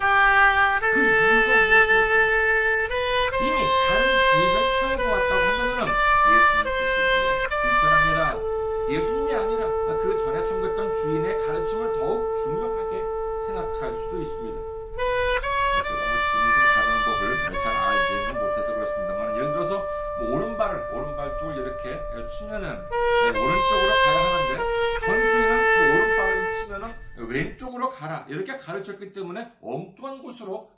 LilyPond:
\new Staff \with { instrumentName = "oboe" } { \time 4/4 \tempo 4 = 72 g'4 a'2~ a'8 b'8 | c''2 b'4 d''4 | c''4 d''4 a'2~ | a'1~ |
a'2 b'8 cis''8 d''4~ | d''4 cis''4 d''2~ | d''2.~ d''8 ais'8 | c''4. ais'8 a'2 | }